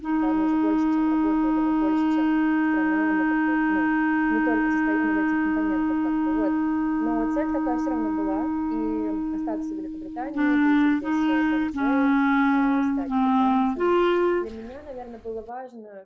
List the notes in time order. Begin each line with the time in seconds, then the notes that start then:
0.00 D#4
10.34 D4
11.01 D#4
11.73 C#4
13.07 C4
13.76 F4